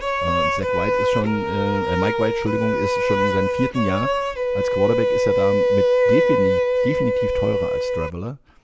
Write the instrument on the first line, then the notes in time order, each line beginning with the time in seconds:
violin
0.00 C#5
0.61 B4
1.25 A#4
2.46 B4
3.74 C#5
4.36 B4